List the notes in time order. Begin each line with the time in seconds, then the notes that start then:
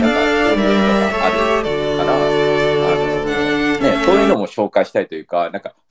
0.00 D4 A4 D5 F5
0.54 G3 A#4 E5
1.10 A3 A4 C#5
1.37 G4
1.63 D3 F#4 A4 D5
3.26 D4 F#5
3.78 A3 C#4 E5
4.08 G4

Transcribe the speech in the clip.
なんかそういうのがあるから、あのね、そういうのも紹介したいというか、なんか、